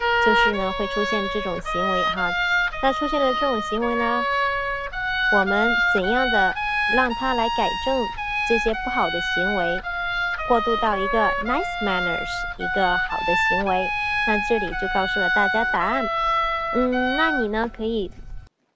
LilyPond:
\new Staff \with { instrumentName = "oboe" } { \time 4/4 \tempo 4 = 110 ais'4 cis''2 dis''4 | f''4 dis''2 cis''4~ | cis''4 fis''4 f''4 fis''4 | gis''4 ais''2 gis''4 |
fis''2 f''4 dis''4 | cis''4 f''2 fis''4 | a''4 gis''2 fis''4~ | fis''4 e''2 fis''4 | }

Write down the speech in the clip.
就是呢会出现这种行为哈，那出现了这种行为呢，我们怎样的让他来改正这些不好的行为？过渡到一个 nice manners，一个好的行为。那这里就告诉了大家答案。嗯，那你呢可以，